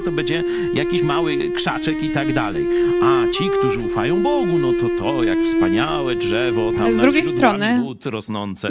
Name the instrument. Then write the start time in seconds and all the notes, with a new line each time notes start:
viola
0.00 F4
1.68 D#4
2.52 F4
3.34 G4
3.80 F4
5.03 E4
5.87 F4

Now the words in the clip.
To będzie jakiś mały krzaczek i tak dalej. A ci, którzy ufają Bogu, no to to jak wspaniałe drzewo tam Ale z drugiej strony wód rosnące.